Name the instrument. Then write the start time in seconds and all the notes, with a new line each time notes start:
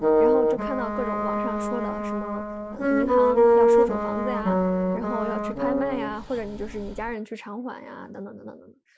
bassoon
0.00 D#3
0.57 G#3
2.78 C#4
3.06 B3
3.34 A#3
3.87 G#3
4.44 F#3
5.01 G#3
5.54 C#3